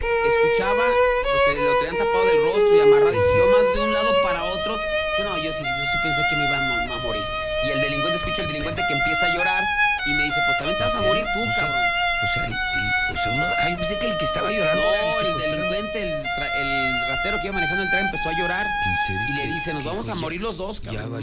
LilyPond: \new Staff \with { instrumentName = "violin" } { \time 4/4 \tempo 4 = 96 ais'4 b'4 cis''8 b'8 ais'4 | gis'4 b'4 cis''4 dis''4~ | dis''4 f''2 dis''4~ | dis''2 f''4 gis''4 |
fis''8 f''8 dis''4 f''2 | fis''4 f''4 dis''2~ | dis''2 f''2 | g''4 gis''2. | }